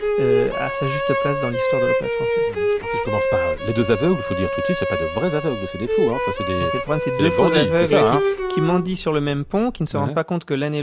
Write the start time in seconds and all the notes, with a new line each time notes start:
0.00 G#4
0.51 C#5
1.52 C5
2.02 A#4
2.54 G#4
2.82 A#4
3.05 C5
3.57 C#5
5.86 A4
6.12 B4
6.35 C#5
6.86 B4
7.88 A4
8.12 G4
8.37 F#4